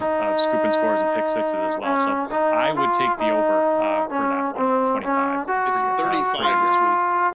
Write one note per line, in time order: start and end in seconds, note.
0.00 1.82 D#4
1.83 2.29 C#4
2.30 2.76 D#4
2.76 3.18 F4
3.18 4.09 D#4
4.09 4.55 C#4
4.56 5.02 C4
5.02 5.47 C#4
5.47 6.39 F#4
6.42 7.33 F4